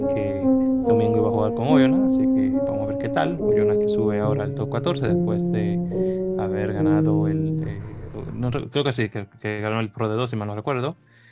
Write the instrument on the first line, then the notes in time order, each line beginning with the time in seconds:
tuba
0.00 C#4
0.42 C4
0.83 A#3
1.68 C4
2.52 C#4
3.40 G#3
4.23 C#3
5.07 F3
5.93 F#3
6.76 D#3